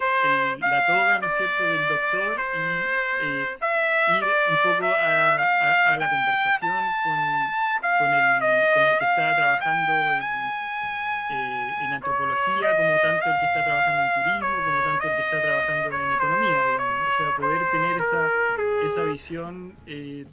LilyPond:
\new Staff \with { instrumentName = "trumpet" } { \time 4/4 \tempo 4 = 100 c''4 f''4 d''2 | c''2 e''4 d''4 | e''4 f''4 g''4 a''4~ | a''4 f''4 dis''4 f''4 |
g''4 gis''2. | cis''4 dis''4 f''2 | cis''4 dis''4. cis''8 c''4 | cis''4 c''4 ais'4 gis'4 | }